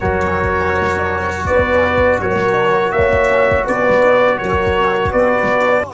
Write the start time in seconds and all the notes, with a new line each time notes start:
0.00 F#3 F#4 A#4 C#5
1.46 B3 B4 D5
2.19 F#3 A#4 C#5
2.91 A#3 C#5 E5
3.64 B3 B4 D5
4.37 F#3 A#4 C#5
5.10 B3 B4 D5